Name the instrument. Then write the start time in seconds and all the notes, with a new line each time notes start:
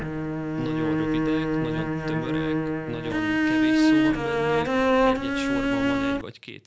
cello
0.00 D#3
3.10 D#4
4.14 A#3
4.66 C4
5.16 C#4